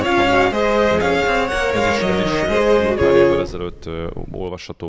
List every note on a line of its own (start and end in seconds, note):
0.00 0.50 C#4
0.00 0.28 F4
0.00 0.49 C#5
0.00 0.53 F5
0.28 0.51 F#4
0.50 0.99 G#3
0.50 1.49 G#4
0.50 1.00 C5
0.50 1.00 D#5
1.00 1.26 C#4
1.00 2.48 C#5
1.00 1.47 F5
1.26 1.51 C4
1.47 1.73 A#3
1.47 2.48 A#4
1.47 1.72 F#5
1.73 1.98 G#3
1.73 1.99 F5
2.00 2.23 F#3
2.00 2.97 D#5
2.23 2.48 D#3
2.48 2.97 G#3
2.48 2.85 G#4
2.48 2.96 C5
2.87 2.99 F#4
2.96 3.47 C#3
2.96 3.48 F4
2.96 3.45 G#4
2.96 3.46 C#5